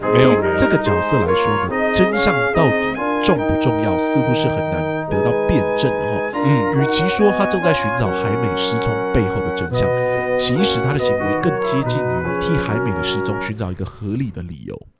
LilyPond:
<<
  \new Staff \with { instrumentName = "trumpet" } { \time 4/4 \tempo 4 = 142 gis'4 ais'4 c''4 cis''4 | dis''4 f''4 dis''4 gis''4 | g''1 | gis''2. ais''4 |
fis''4 gis''2 fis''4~ | fis''2. dis''4~ | dis''4 fis''4 dis''4 cis''4 | b'2 ais'2 | }
  \new Staff \with { instrumentName = "horn" } { \time 4/4 dis'2 gis'4 ais'4 | gis'2. ais'4~ | ais'1 | b'2. ais'4~ |
ais'4 dis''4 cis''4 ais'4~ | ais'2. fis'4~ | fis'2~ fis'8 b'8 ais'4 | fis'4 gis'4 fis'2 | }
  \new Staff \with { instrumentName = "trombone" } { \time 4/4 c'4 dis'2 f'4 | dis'4 cis'4 dis'4 f'4 | dis'1~ | dis'2. f'4 |
fis'2 f'4 cis'4~ | cis'2. b4~ | b4 cis'4 b8 fis'4 e'8 | dis'4 cis'2. | }
  \new Staff \with { instrumentName = "tuba" } { \time 4/4 gis4 g4 gis4 ais4 | c'4 cis'4 c'4 d'4 | dis'2 dis2 | gis2. d'4 |
dis'8 cis'8 b4 cis'4 fis4~ | fis2. b,4 | b4 ais4 b8 dis8 fis4 | b,4 f4 fis2 | }
>>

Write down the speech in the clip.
没有没有。这个角色来说呢，真相到底重不重要，似乎是很难得到辩证的哈。嗯，与其说他正在寻找海美失踪背后的真相，其实他的行为更接近于替海美的失踪寻找一个合理的理由。